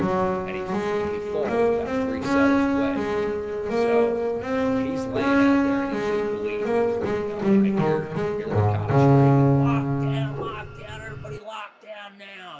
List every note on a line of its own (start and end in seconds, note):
0.00 0.72 F#3
0.72 1.46 G#3
1.48 1.85 A#3
1.85 2.22 C4
2.24 2.96 C#4
2.96 3.69 G#3
3.69 4.41 A#3
4.41 5.15 C4
5.19 5.92 C#4
5.92 6.65 G#3
6.65 7.02 A#3
7.04 7.41 G#3
7.42 7.78 G3
7.78 8.15 D#3
8.15 8.52 G#3
8.53 8.90 G#2
8.90 10.38 C#3